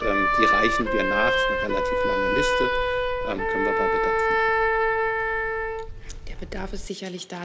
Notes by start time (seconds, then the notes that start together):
0.00 D5
0.84 C5
1.68 B4
3.37 A4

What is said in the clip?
Ähm, die reichen wir nach. Das ist eine relativ lange Liste. Ähm, können wir bei Bedarf machen. Der Bedarf ist sicherlich da.